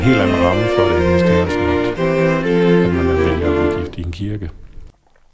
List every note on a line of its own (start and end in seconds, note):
0.00 0.47 A3
0.00 0.48 C4
0.00 0.73 C5
0.00 0.25 F5
0.26 0.50 D#5
0.47 0.96 A#3
0.47 1.23 F4
0.47 0.98 D5
0.73 1.21 A#4
0.96 1.45 F3
0.96 1.45 C5
1.23 1.46 D#4
1.23 1.47 A4
1.45 1.95 A#2
1.45 1.95 D4
1.45 1.95 F4
1.45 1.93 A#4
1.95 2.44 E3
1.95 3.16 C4
1.95 2.41 G4
1.95 2.43 C5
2.41 2.92 F3
2.41 3.14 F4
2.41 2.91 A4
2.93 3.37 C3
2.93 3.41 G4
3.16 3.39 A#3
3.16 3.41 E4
3.37 3.86 D3
3.37 3.87 A3
3.37 3.90 D4
3.37 3.90 F4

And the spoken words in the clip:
helt anden ramme for det, end hvis det er sådan, at, at man vælger at blive gift i en kirke.